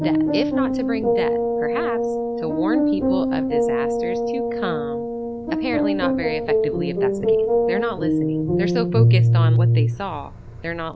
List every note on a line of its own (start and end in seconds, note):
0.00 0.25 D#4
0.27 0.51 D4
0.51 1.00 C4
1.03 2.49 A#3
2.49 2.73 D#4
2.73 2.98 D4
3.00 3.50 C4
3.50 5.47 A#3
5.47 5.72 D#4
5.72 5.97 D4
6.00 6.22 C4
6.22 6.47 A#3
6.47 6.72 A3
6.73 6.95 F3
6.95 7.20 G3
7.22 7.47 A3
7.47 7.96 A#3
7.97 8.47 D#3
8.47 8.93 F3
8.93 9.92 A#2